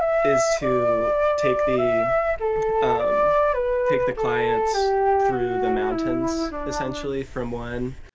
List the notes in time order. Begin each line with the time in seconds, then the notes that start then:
0.00 E5
0.61 D5
1.78 E5
2.39 A4
2.98 D5
3.53 B4
4.16 A4
4.73 G4
5.32 F#4
5.91 E4
6.51 D4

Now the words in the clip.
is to take the um take the clients through the mountains essentially from one